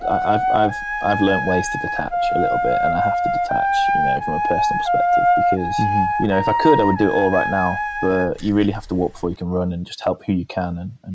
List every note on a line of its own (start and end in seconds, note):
0.00 0.67 F#5
0.67 2.07 G#5
2.10 3.48 F5
3.48 4.18 G5
4.18 4.86 G#5
4.86 5.55 F5
5.56 6.26 G#5
6.30 6.95 A#5
6.95 8.34 G#5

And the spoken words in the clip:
To, I, I've I've I've learned ways to detach a little bit, and I have to detach, you know, from a personal perspective because mm-hmm. you know if I could, I would do it all right now but you really have to walk before you can run and just help who you can and, and